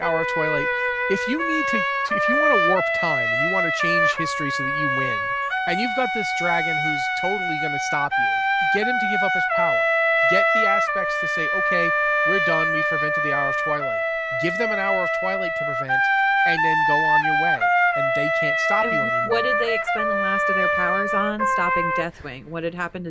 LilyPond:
\new Staff \with { instrumentName = "trumpet" } { \time 4/4 \tempo 4 = 87 b'2 cis''4 d''4 | e''4. d''8 cis''2 | fis''2.~ fis''8. g''16~ | g''8. fis''4 e''2 d''16~ |
d''1 | e''2. g''4 | a''4 g''8 f''8 e''2 | d''8 e''16 f''16 d''2 c''4 | }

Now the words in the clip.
Hour of Twilight, if you need to, to if you want to warp time and you want to change history so that you win, and you've got this dragon who's totally going to stop you, get him to give up his power. Get the aspects to say, okay, we're done. We've prevented the Hour of Twilight. Give them an Hour of Twilight to prevent, and then go on your way, and they can't stop And you anymore. What did they expend the last of their powers on? Stopping Deathwing. What had happened to